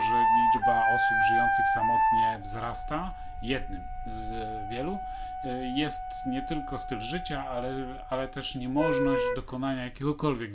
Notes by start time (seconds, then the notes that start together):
0.00 A5
0.60 G5
1.78 A5
2.34 F#5
8.78 B4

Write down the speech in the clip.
że liczba osób żyjących samotnie wzrasta, jednym z wielu, y, jest nie tylko styl życia, ale, ale też niemożność dokonania jakiegokolwiek